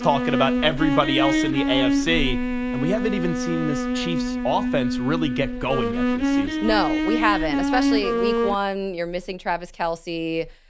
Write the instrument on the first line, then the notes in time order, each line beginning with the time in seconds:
viola
0.00 B3
0.78 C#4
1.01 D#4
1.54 C#4
2.07 B3
5.68 A#3
5.94 B3
6.19 C#4
6.47 D#4
7.50 C#4
8.02 A#3